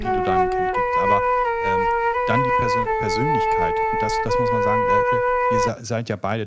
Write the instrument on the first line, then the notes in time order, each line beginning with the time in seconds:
flute
0.03 F#4
0.73 B4
1.44 A#4
2.13 B4
2.85 A4
4.27 B4